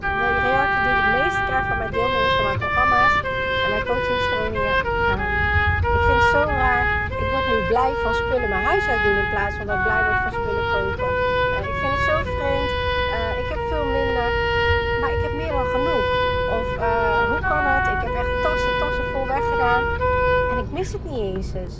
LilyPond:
\new Staff \with { instrumentName = "oboe" } { \time 4/4 \tempo 4 = 93 g'2. c''4 | d''4 c''4 b'4 c''8 ais'8 | gis'4 ais'4 gis'4 c''4 | ais'4 gis'2 fis'4 |
ais'4 b'4 cis''4 b'4~ | b'4 ais'2. | b'2 ais'4 fis'4 | b'2 ais'4 b'4 | }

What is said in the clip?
de reacties die ik het meeste krijg van mijn deelnemers van mijn programma's en mijn coachingstrainingen. Um, ik vind het zo raar. Ik word nu blij van spullen mijn huis uit doen in plaats van dat ik blij word van spullen kopen. Uh, ik vind het zo vreemd. Uh, ik heb veel minder, maar ik heb meer dan genoeg. Of uh, hoe kan het? Ik heb echt tassen, tassen vol weggedaan. En ik mis het niet eens.